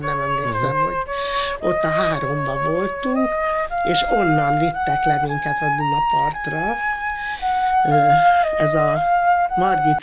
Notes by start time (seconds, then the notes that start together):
0.01 C#5
0.52 C5
1.06 C#5
1.60 D#5
2.12 C#5
3.14 D#5
3.69 F5
4.73 F#5
5.28 G#5
5.79 A#5
6.33 G#5
7.39 F#5
7.91 F5
8.43 D#5
8.94 F5
9.48 F#5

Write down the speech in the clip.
nem emlékszem, uh-huh. hogy ott a háromba voltunk, és onnan vittek le minket a Dunapartra. Ez a Margit